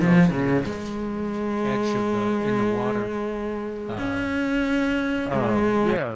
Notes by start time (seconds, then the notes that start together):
0.00 F3
0.30 C#3
0.65 G#3
3.97 C#4
5.33 G#3